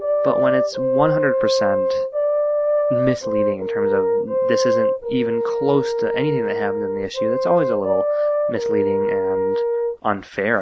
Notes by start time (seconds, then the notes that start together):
0.00 D5
0.73 C5
2.12 D5
3.21 C5
3.58 A#4
4.27 C5
5.01 A#4
7.14 C5
7.83 D5
8.53 A#4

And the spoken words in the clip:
but when it's 100% misleading in terms of this isn't even close to anything that happened in the issue. That's always a little misleading and unfair,